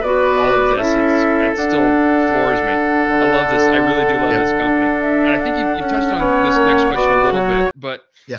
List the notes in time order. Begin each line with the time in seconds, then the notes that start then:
0.00 B3 F#4 B4 D5
0.75 C#4 E4 A4 E5
1.55 D4 F#5
3.08 D3
4.63 D4
5.01 E5
5.40 F#5
5.79 C#4
6.16 B3 C#4 C#5
6.54 A#3
6.93 B3 F#4 D5
7.31 F#3 C#5